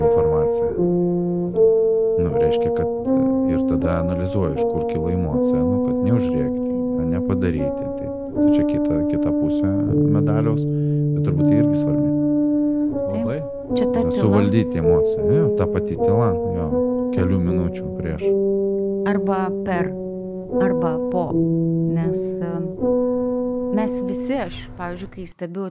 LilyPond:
\new Staff \with { instrumentName = "tuba" } { \time 4/4 \tempo 4 = 79 ais4 f4 a4 ais4 | c'4 cis'4 ais4 b4~ | b2 cis'4 d'4~ | d'4 d2 d'4~ |
d'4 cis'4 b4. a8 | gis4 ais4 b4 fis4 | g2 fis4 b4 | e4 fis4 b2 | }